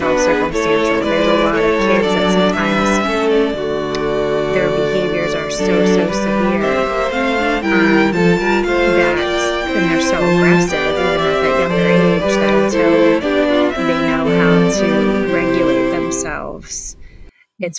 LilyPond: <<
  \new Staff \with { instrumentName = "violin" } { \time 4/4 \tempo 4 = 118 b'4 cis''4 d''4 cis''4 | d''4 e''4. d''4.~ | d''1~ | d''4 e''4 f''4 g''4 |
a''4 f''4 g''2 | a''4 g''8 f''8 e''4 d''4~ | d''4 c''4 d''4 e''4 | d''2 c''2 | }
  \new Staff \with { instrumentName = "violin" } { \time 4/4 fis'8 gis'8 a'4 b'4 a'4~ | a'4 b'4 a'4 fis'4~ | fis'2. a'4 | b'4 c''2 ais'4 |
a'8 ais'8 c''4 d''4 c''4~ | c''4 d''4. c''4. | b'4 a'4 g'8 f'8 e'4 | a'4 g'2. | }
  \new Staff \with { instrumentName = "viola" } { \time 4/4 d'4 e'2. | d'2 cis'4 a4~ | a2. d'4 | g'2 c'8 d'8 e'4 |
f'2. e'4 | f'4 g'2 a'4 | g'4 e'4 d'4 c'4~ | c'4 b4 e'2 | }
  \new Staff \with { instrumentName = "cello" } { \time 4/4 b4 a4 gis4 a8 g8 | fis4 g4 a4 d4~ | d2. fis4 | g4 c'8 ais8 a4 g4 |
f8 g8 a4 ais4 c'4 | f4 b4 c'4 f4 | g4 a4 b4 c'4 | f4 g4 c2 | }
>>